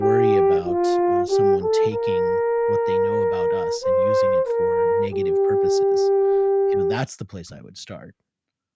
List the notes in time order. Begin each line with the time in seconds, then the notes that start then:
0.00 G4
0.65 F4
1.28 G4
1.60 A4
1.91 A#4
3.82 C5
4.45 A#4
5.11 G4